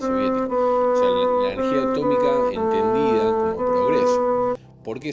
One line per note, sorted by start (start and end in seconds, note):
0.00 0.48 C4
0.48 1.50 B3
1.55 2.00 C4
2.00 2.51 B3
2.54 3.55 A3
3.55 4.55 B3